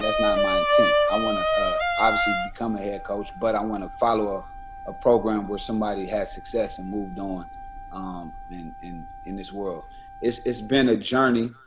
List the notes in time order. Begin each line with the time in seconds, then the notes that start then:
0.00 D#5
0.36 D5
1.08 D#5
1.79 F5
2.51 G5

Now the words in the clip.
That's not my intent. I want to uh, obviously become a head coach, but I want to follow a, a, program where somebody has success and moved on um, in, in in this world. It's it's been a journey